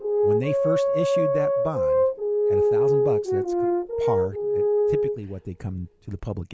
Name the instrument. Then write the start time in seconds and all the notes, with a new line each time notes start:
horn
0.00 G#4
0.42 C#5
1.72 C5
2.17 G#4
3.25 F#4
3.43 F4
3.88 A#4
4.32 G#4